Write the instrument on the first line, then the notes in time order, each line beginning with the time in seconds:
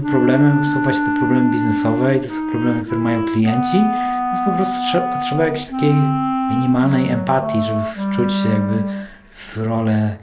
clarinet
0.00 D4
2.26 D#4
2.85 E4
3.41 B3
5.69 C4
6.80 F#3
7.38 A3
7.93 G3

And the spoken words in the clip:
problemem są właśnie te problemy biznesowe i to są problemy, które mają klienci, więc po prostu trzeba, potrzeba jakiejś takiej minimalnej empatii, żeby wczuć się jakby w rolę